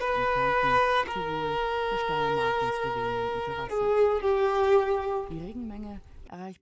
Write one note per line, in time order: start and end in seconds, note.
0.00 1.05 B4
1.07 3.68 A#4
3.68 4.21 G#4
4.21 5.26 G4